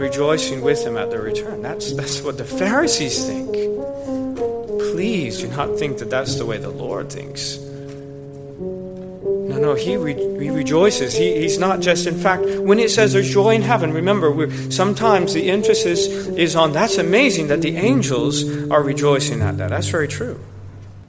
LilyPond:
\new Staff \with { instrumentName = "tuba" } { \time 4/4 \tempo 4 = 96 cis'8 c'8 ais4 gis4 cis4 | c'8 ais8 c'8 gis8 cis'8 c'8 ais8 gis8 | fis4 gis4 cis2~ | cis4.~ cis16 fis4 g8 a8 b16~ |
b16 g8 c'8 b8 a8 g8 f4 g16~ | g8. c2.~ c16 | g4 a8 g8 fis4 g4 | e8 c8 d2 g,4 | }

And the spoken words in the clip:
rejoicing with them at their return. That's, that's what the Pharisees think. Please do not think that that's the way the Lord thinks. No, no, he, re- he rejoices. He, he's not just, in fact, when it says there's joy in heaven, remember, we're, sometimes the emphasis is on that's amazing that the angels are rejoicing at that. That's very true.